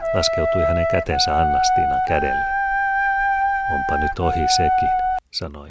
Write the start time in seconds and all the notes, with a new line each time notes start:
0.00 E5
1.08 F#5
2.07 G5
4.18 F#5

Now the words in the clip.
laskeutui hänen kätensä Annastiinan kädelle. Onpa nyt ohi sekin, sanoi